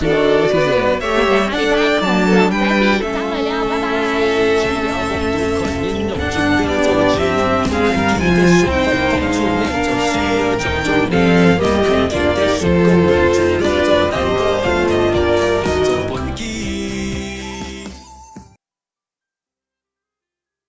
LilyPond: <<
  \new Staff \with { instrumentName = "violin" } { \time 4/4 \tempo 4 = 119 d''2 e''4 fis''8 g''8 | a''4 g''4 e''2~ | e''1~ | e''16 fis''4 d''4 e''4 f''8.~ |
f''16 gis''4 g''4 f''4.~ f''16~ | f''4 g''4 f''4 dis''4 | d''4 c''2 d''4 | dis''4 f''8 dis''8 d''4 dis''4 | }
  \new Staff \with { instrumentName = "violin" } { \time 4/4 a'4 b'4 cis''4 d''4~ | d''8 a'8 b'4 a'2~ | a'1~ | a'4~ a'16 g'2 gis'8 ais'16~ |
ais'16 c''2. ais'8.~ | ais'2 a'4 g'4 | f'8 g'8 a'2 b'4 | c''2 ais'2 | }
  \new Staff \with { instrumentName = "viola" } { \time 4/4 fis'2 g'4 a'4 | d'2 cis'2~ | cis'1~ | cis'16 d'2 c'4.~ c'16~ |
c'16 f'4 dis'2 d'8.~ | d'4 dis'8 d'8 c'4 ais8 c'8 | d'8 dis'8 f'2. | g'4 f'2 fis'4 | }
  \new Staff \with { instrumentName = "cello" } { \time 4/4 d'4 b4 a8 g8 d'4 | fis4 g4 a2~ | a1~ | a16 d'4 b4 c'4 gis8 g16~ |
g16 f4 c'8 ais8 gis4 ais8.~ | ais4 dis4 f4 g8 a8 | ais4 f4 f'8 dis'8 d'4 | c'8 ais8 a4 ais4 dis4 | }
>>